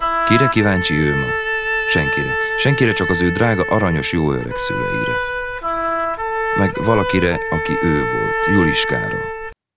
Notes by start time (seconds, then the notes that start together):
0.00 E4
0.55 A4
4.49 B4
5.61 E4
6.17 A4
6.73 B4
7.30 A4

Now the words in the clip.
Kire kíváncsi ő ma? Senkire. Senkire csak az ő drága, aranyos, jó öreg szüleire. Meg valakire, aki ő volt, Juliskára.